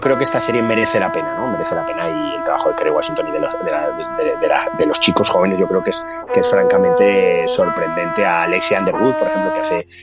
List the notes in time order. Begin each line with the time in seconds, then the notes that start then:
0.03 E4
6.27 B3
7.59 E4
8.94 D#4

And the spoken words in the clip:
creo que esta serie merece la pena, ¿no? Merece la pena y el trabajo de Kerry Washington y de los, de, los chicos jóvenes yo creo que es, que es francamente sorprendente. A Alexia Underwood, por ejemplo, que hace